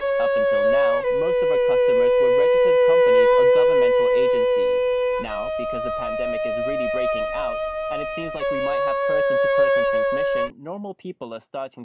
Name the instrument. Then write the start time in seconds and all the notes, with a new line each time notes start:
violin
0.00 C#5
1.03 B4
5.28 D#5
8.39 C#5